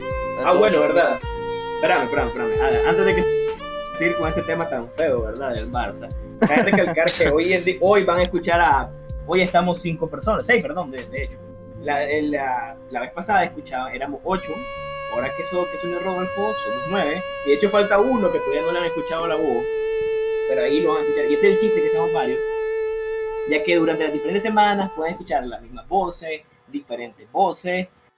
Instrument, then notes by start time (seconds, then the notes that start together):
violin
0.00 C5
1.21 A#4
2.36 A4
3.58 D5
4.77 C5
14.37 C#5
17.98 B4
19.20 A4